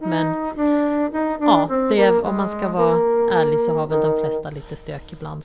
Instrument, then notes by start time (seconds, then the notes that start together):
bassoon
0.00 D#4
0.56 D4
1.12 D#4
1.39 D4
1.68 C4
1.96 A#3
2.22 G#3
2.76 A#3
3.88 D#3